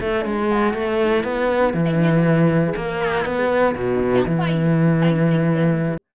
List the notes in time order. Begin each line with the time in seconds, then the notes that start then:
0.00 A3
0.25 G#3
0.73 A3
1.23 B3
1.73 E3
2.75 A#3
3.25 B3
3.75 B2
4.25 E3